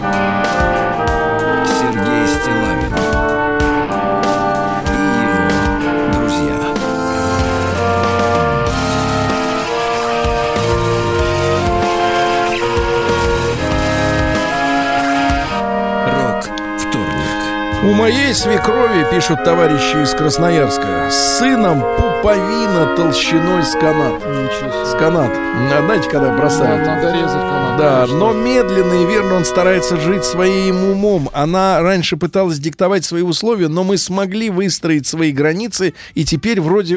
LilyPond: <<
  \new Staff \with { instrumentName = "flute" } { \time 4/4 \tempo 4 = 62 g'4. a'8 ais'4 a'4 | g'4 ais'4 a'4 c''4 | d''4 dis''4 d''4. dis''8 | f''4 cis''4 dis''4 f''4 |
dis''4 gis''2 fis''4~ | fis''4 f''2 dis''4 | gis''4 dis''4 cis''4 fis''4~ | fis''4 dis''2. | }
  \new Staff \with { instrumentName = "oboe" } { \time 4/4 d'4 dis'4 g'4 fis'4 | d'4 g'4 f'2~ | f'2. ais'4 | c''4 ais'4 gis'2 |
ais'4 c''2 cis''4 | dis''4 cis''4. c''8 ais'4 | dis''8 cis''8 c''8 ais'8 gis'4 fis'8 gis'8 | ais'4 b'2. | }
  \new Staff \with { instrumentName = "clarinet" } { \time 4/4 ais4. c'8 d'8 dis'8 a8 d'8 | ais4 d'2 c'4 | ais4 c'4 ais4 f'4~ | f'2 dis'4 cis'4 |
ais4 dis'2 ais'4 | gis'2. g'8 f'8 | dis'4 gis'8 fis'8 e'8 dis'8 cis'4 | fis'1 | }
  \new Staff \with { instrumentName = "bassoon" } { \time 4/4 g8 f8 dis4 d8 c8 d4 | g,4 g4 d4 a4 | ais4 a4 ais2 | a4 ais4 c'4 cis'4 |
g4 gis2 ais4 | c'4 cis'4. ais8 dis'8 cis'8 | c'8 ais8 gis4 cis'8 b8 ais4 | fis4 b2. | }
>>